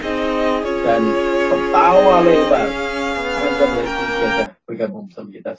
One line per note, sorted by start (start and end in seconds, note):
0.00 0.62 C4
0.00 0.64 D#4
0.00 3.82 G#4
0.00 0.64 D#5
0.62 1.90 C#4
0.62 1.91 F4
0.62 1.91 C#5
1.91 2.55 C4
1.91 2.55 D#4
1.91 2.54 D#5
2.54 4.46 C#4
2.54 3.16 C#4
2.54 3.82 F5
3.16 3.80 B3
3.82 4.46 A#3
3.82 4.46 A#4
3.82 4.46 G5